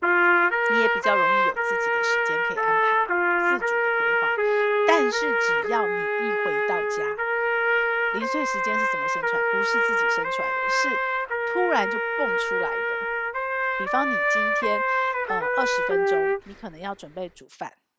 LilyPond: \new Staff \with { instrumentName = "trumpet" } { \time 4/4 \tempo 4 = 117 f'4 ais'4 c''4 ais'4~ | ais'4 a'4 f'4 ais'4~ | ais'8 gis'4. ais'4 gis'4~ | gis'2 ais'2 |
c''2 ais'2 | c''2 ais'2~ | ais'2 c''4 d''4~ | d''8 c''4 b'16 a'16 b'4 g'4 | }